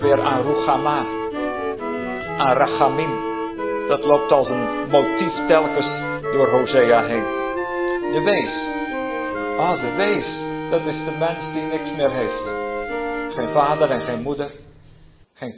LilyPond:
<<
  \new Staff \with { instrumentName = "trumpet" } { \time 4/4 \tempo 4 = 135 a'8 b'8 cis''2 d''4 | e''2 cis''2 | b'4 cis''4 d''4 e''4 | f''2 e''4 f''4 |
g''4 a''4 ais''4 g''4~ | g''4 f''2 g''4~ | g''1 | f''2 dis''2 | }
  \new Staff \with { instrumentName = "saxophone" } { \time 4/4 e'4 a'2 fis'4 | e'8 fis'8 gis'4 a'2 | b'4 a'4 gis'4 a'4~ | a'4. b'8 cis''4 d''4 |
c''2 ais'2 | c''2 ais'2~ | ais'2. c''4~ | c''4 ais'2. | }
  \new Staff \with { instrumentName = "viola" } { \time 4/4 cis'8 d'8 e'2 d'8 cis'8 | b4 e'2.~ | e'2 d'4 e'4 | d'2 a'2 |
g'4 f'2 dis'4~ | dis'2 d'4 dis'4~ | dis'1~ | dis'4 d'4 g'2 | }
  \new Staff \with { instrumentName = "tuba" } { \time 4/4 a,4 a2 b8 a8 | gis8 fis8 e4 a2 | gis4 a4 b4 cis'4 | d'4 d4 a4 d'4 |
e'4 f'4 d'4 dis'8 d'8 | c'8 ais8 gis4 ais4 dis4~ | dis2 dis'8 d'8 c'8 ais8 | gis4 ais4 dis2 | }
>>